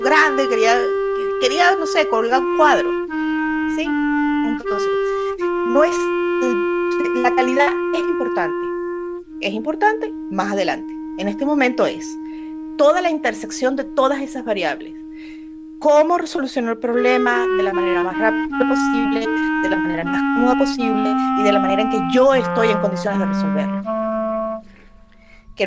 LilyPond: \new Staff \with { instrumentName = "clarinet" } { \time 4/4 \tempo 4 = 78 g'2. f'4 | dis'4 d'4 g'4 f'4~ | f'1 | dis'1~ |
dis'1~ | dis'2 gis'8 fis'8 f'8 dis'8 | cis'4 dis'4 cis'4 c'4~ | c'4 f4 g4 a4 | }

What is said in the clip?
grande, quería, quería no sé, colgar un cuadro. ¿Sí? Entonces, no es, la calidad es importante. Es importante más adelante. En este momento es toda la intersección de todas esas variables cómo solucionar el problema de la manera más rápida posible, de la manera más cómoda posible y de la manera en que yo estoy en condiciones de resolverlo. Que